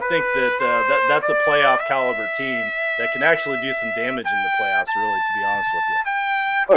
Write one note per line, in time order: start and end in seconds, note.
0.00 0.59 B4
0.59 1.20 C5
1.21 1.79 D5
1.79 4.21 E5
4.23 4.84 G5
4.87 6.05 A5
6.05 6.66 G5